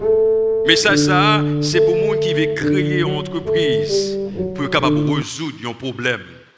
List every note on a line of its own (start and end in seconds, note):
0.00 0.85 A3
0.87 1.72 D3
1.72 2.58 A3
2.60 3.03 D3
3.03 3.45 F#3
3.45 3.88 A3
3.88 4.32 G3
4.36 4.80 F#3
4.80 5.22 D3